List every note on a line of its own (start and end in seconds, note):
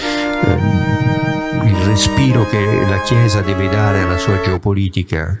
0.00 0.57 D4
0.00 0.60 F4
0.00 2.28 A#4
0.00 0.57 F5
0.57 1.70 D#4
0.57 3.42 D#4
0.57 1.71 G5
1.70 2.27 G3
1.70 2.28 A#5
2.28 3.42 G#3
2.28 3.40 C5
2.28 3.42 G#5
3.40 4.56 C#4
3.40 3.99 G#4
3.40 4.55 C#5
3.40 4.57 E5
4.02 4.57 A4